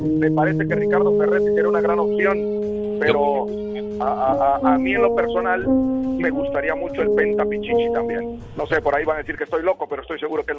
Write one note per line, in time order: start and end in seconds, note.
0.00 0.68 D#3
0.68 4.26 G#3
4.28 4.60 C#4
4.60 4.94 C4
4.94 5.62 A#3
5.65 6.32 C4
6.32 6.99 C#4
6.99 7.67 G#3
7.68 8.36 A#3